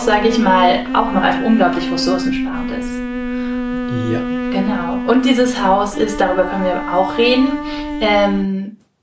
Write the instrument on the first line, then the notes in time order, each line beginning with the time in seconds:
viola
0.00 B3
0.86 C4
2.52 B3
5.93 D4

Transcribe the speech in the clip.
sage ich mal, auch noch einfach unglaublich ressourcensparend ist. Ja. Genau. Und dieses Haus ist, darüber können wir auch reden, ähm,